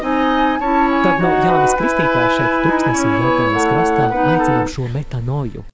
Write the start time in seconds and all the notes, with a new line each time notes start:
0.00 C4 D#4 D#5 G#5
0.59 C#4 E4 C#5 A5
0.90 G#5
1.16 D#4 F#4 F#5
1.46 B4
1.76 E4 G#5
2.66 D#4
2.92 C#4 C#5
3.20 B3
3.52 A3 F#5
4.09 B3 D#4 B4
4.38 A4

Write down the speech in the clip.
Tad no Jānis Kristītājs šeit tuksnesī Jordānas krastā aicina uz šo metanoju,